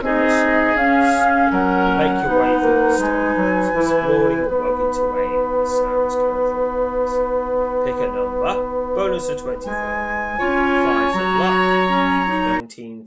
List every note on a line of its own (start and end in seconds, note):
0.00 0.74 C4
0.00 0.77 D#4
0.00 1.51 G#4
0.00 0.77 D#5
0.74 1.48 C#4
0.74 2.24 C#4
0.74 1.51 F5
1.51 2.25 F#3
1.51 2.24 A#4
1.51 3.00 F#5
2.24 2.61 B3
2.24 3.73 D#4
2.24 10.38 B4
2.61 2.98 A#3
2.98 3.35 G#3
2.98 4.47 G#5
3.36 3.73 F#3
3.73 4.47 E3
3.73 4.47 E4
4.47 9.65 B3
4.47 10.37 D#4
4.47 9.64 F#5
9.64 10.39 G#3
9.64 11.12 G#5
10.37 11.13 C#4
10.37 11.12 F4
10.37 12.60 C#5
11.12 12.60 F#3
11.12 11.88 F#4
11.12 12.60 A#5
11.88 12.25 C#4
12.26 12.60 D#4